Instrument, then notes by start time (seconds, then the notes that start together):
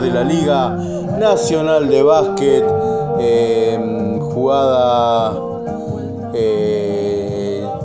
tuba
0.00 F3
1.23 A#3
1.85 A3
2.16 G3
2.46 A3
3.06 A#3